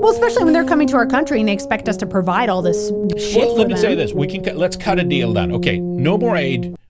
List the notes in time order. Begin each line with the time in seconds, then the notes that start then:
0.00 A#3
0.38 C4
1.10 C#4
1.83 F#3
2.61 G#3
3.38 A#3
3.72 G#3
4.13 F#3
4.85 F3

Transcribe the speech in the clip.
Well, especially when they're coming to our country and they expect us to provide all this shit. Well, let me them. say this: we can cut- let's cut a deal then Okay, no more aid.